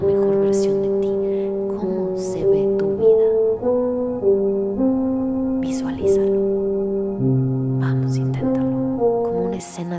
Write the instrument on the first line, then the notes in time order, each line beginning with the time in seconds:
tuba
0.00 G3
1.79 F#3
2.41 G3
2.98 A3
3.61 B3
4.21 G3
4.77 C4
6.01 G3
7.18 C3
8.41 C4
8.98 A#3